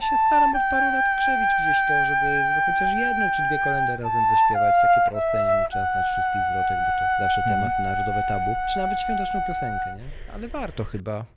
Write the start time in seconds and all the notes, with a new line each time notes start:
0.00 A5
0.53 G5
4.03 A5
4.54 F5
5.13 E5
5.69 F#5